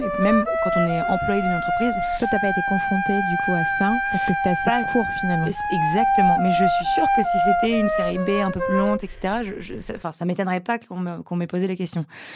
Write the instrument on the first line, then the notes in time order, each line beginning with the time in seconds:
flute
0.00 D5
0.45 E5
0.87 F5
2.21 G5
5.52 G#5
5.96 G5
6.37 F5
6.83 G5
7.23 F5
7.68 D#5
8.13 C#5
8.57 C5